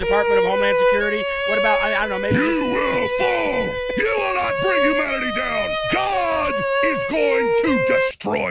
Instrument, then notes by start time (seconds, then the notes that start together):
violin
0.01 A#4
0.49 B4
0.99 C#5
2.01 B4
4.05 C#5
5.08 D#5
6.10 C#5
7.15 A#4
7.64 C5